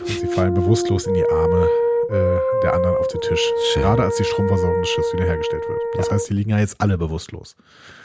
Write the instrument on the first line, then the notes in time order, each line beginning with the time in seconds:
horn
0.00 F4
1.03 A#4
2.09 C5
3.13 A#4